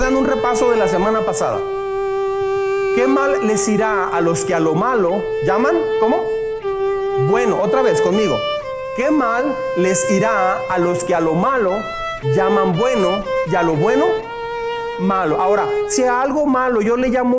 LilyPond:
\new Staff \with { instrumentName = "violin" } { \time 4/4 \tempo 4 = 118 a'2. g'4~ | g'1~ | g'2 a'2~ | a'4 g'2 a'4 |
d''4 c''2.~ | c''2. e''4 | a'4 d''4 c''8 ais'8 a'4 | ais'2 gis'2 | }